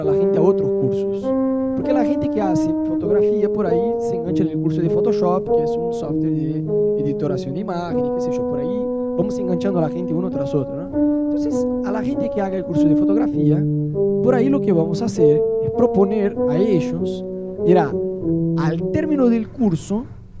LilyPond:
\new Staff \with { instrumentName = "tuba" } { \time 4/4 \tempo 4 = 99 g2 c'4 d'4 | dis'4 gis4 ais4 dis4 | gis4 ais4 dis4 gis4 | fis4 b2.~ |
b4 cis'4 d'4 b4 | cis'4 d'4 d4 g4~ | g4 a4 ais4 b4 | fis4 gis8 fis8 e4 fis4 | }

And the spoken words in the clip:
a la gente a otros cursos. Porque la gente que hace fotografía por ahí se engancha en el curso de Photoshop, que es un software de editoración de imagen y qué sé yo. Por ahí vamos enganchando a la gente uno tras otro. Entonces, a la gente que haga el curso de fotografía, por ahí lo que vamos a hacer es proponer a ellos, mira, al término del curso,